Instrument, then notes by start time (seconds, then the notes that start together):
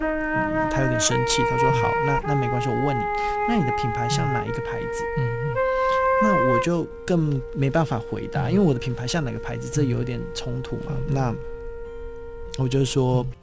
flute
0.00 D#4
1.09 A#4
2.23 G#4
4.44 A#4
5.55 C5
6.65 A#4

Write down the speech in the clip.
嗯，他有点生气，他说，好，那那没关系，我问你，那你的品牌像哪一个牌子？嗯嗯，那我就更没办法回答，因为我的品牌像哪个牌子，这有点冲突嘛。那我就说。